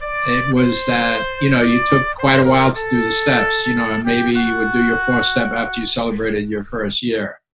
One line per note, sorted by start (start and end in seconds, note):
0.00 0.54 D5
0.55 1.60 C5
1.60 2.14 D5
2.18 2.44 C5
2.44 2.71 A#4
2.74 4.04 A4
4.04 4.31 G4
4.34 5.96 F#4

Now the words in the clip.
It was that, you know, you took quite a while to do the steps, you know, and maybe you would do your fourth step after you celebrated your first year.